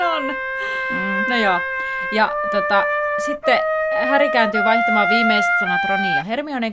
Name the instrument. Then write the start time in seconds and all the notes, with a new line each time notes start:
trumpet
0.00 C5
2.26 D5
3.43 D#5
4.53 F5
5.66 G5